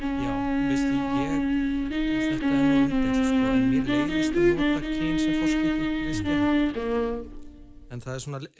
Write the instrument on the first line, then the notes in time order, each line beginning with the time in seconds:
viola
0.00 C#4
1.90 D#4
2.41 C#4
2.89 C4
3.86 D4
4.08 D#4
4.34 F4
4.57 D4
4.81 D#4
6.24 D4
6.75 A#3